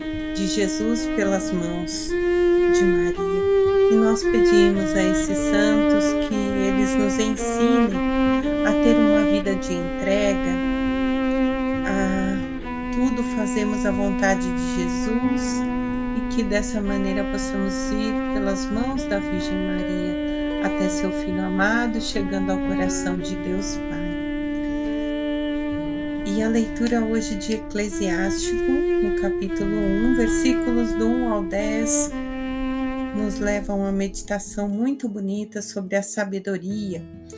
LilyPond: \new Staff \with { instrumentName = "viola" } { \time 4/4 \tempo 4 = 57 dis'2 f'4 g'4 | f'8 dis'8 d'4 c'4 ais8 c'8 | d'4 c'2. | b1 |
c'2 d'2~ | d'4 cis'4 d'2~ | d'2~ d'8 e'8 f'4 | e'2 d'8 c'4. | }